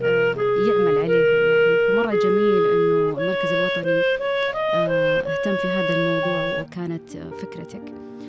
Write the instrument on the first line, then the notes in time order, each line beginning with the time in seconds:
clarinet
0.00 A#4
0.36 G#4
1.05 A#4
2.09 G#4
3.16 C#5
3.83 C5
4.19 C#5
4.53 D#5
4.87 C5
5.24 C#5